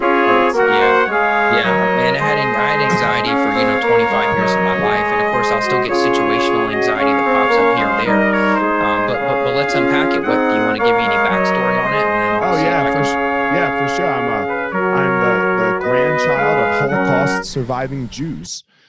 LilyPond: <<
  \new Staff \with { instrumentName = "trumpet" } { \time 4/4 \tempo 4 = 110 cis''4 fis''4 f''4 dis''4~ | dis''2 f''2 | dis''2~ dis''8. cis''4~ cis''16~ | cis''16 dis''8 f''2 dis''8 cis''8 c''16~ |
c''8. f''2 fis''4 f''16~ | f''8. dis''2 f''4~ f''16~ | f''2. cis''4~ | cis''4 dis''4 f''4 fis''4 | }
  \new Staff \with { instrumentName = "trumpet" } { \time 4/4 gis'4 ais'8 c''8 cis''2 | c''2 cis''2~ | cis''4.~ cis''16 c''4 gis'4~ gis'16~ | gis'8. cis''4. c''8 ais'4 gis'16~ |
gis'2.~ gis'8. cis''16~ | cis''4.~ cis''16 c''4 cis''4~ cis''16~ | cis''2~ cis''8 b'8 ais'4~ | ais'4 b'2 ais'4 | }
  \new Staff \with { instrumentName = "saxophone" } { \time 4/4 f'4 fis'4 gis'4 ais'4 | gis'2. ais'4~ | ais'8. gis'4. fis'8 f'4~ f'16~ | f'16 fis'8 gis'4 cis'4 dis'4~ dis'16~ |
dis'8. cis'4 f'4 dis'4 ais'16~ | ais'4.~ ais'16 gis'2~ gis'16~ | gis'2. fis'4~ | fis'2 gis'4 cis'4 | }
  \new Staff \with { instrumentName = "bassoon" } { \time 4/4 cis'8 c'8 ais4 gis4 fis4 | gis2 cis'8 c'8 ais8 gis8 | fis4 gis4.~ gis16 cis4~ cis16~ | cis8. cis'8 c'8 ais8 gis8 g4 gis16~ |
gis8. cis4 cis'4 c'4 ais16~ | ais16 gis8 fis4 gis4 cis4~ cis16~ | cis2. fis4~ | fis4 b4 gis4 fis4 | }
>>